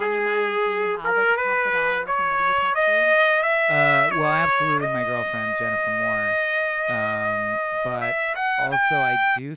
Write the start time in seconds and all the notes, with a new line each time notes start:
0.00 G#4
1.04 A#4
1.36 B4
2.06 C#5
2.75 D#5
3.42 E5
4.11 C#5
4.80 D#5
8.01 E5
8.35 F#5
8.71 G5